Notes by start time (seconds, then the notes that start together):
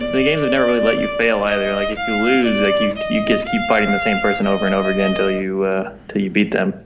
0.00 D5
1.46 D#5
1.96 F5
2.43 D5
2.96 D#5
3.45 F5
4.42 D#5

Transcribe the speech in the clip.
The games have never really let you fail either. Like if you lose, like you you just keep fighting the same person over and over again until you uh, till you beat them.